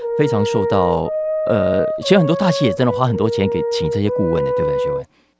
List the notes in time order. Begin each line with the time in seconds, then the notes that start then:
0.00 A#4
1.04 D#5
2.02 C#5
2.77 B4
3.05 A#4
4.04 B4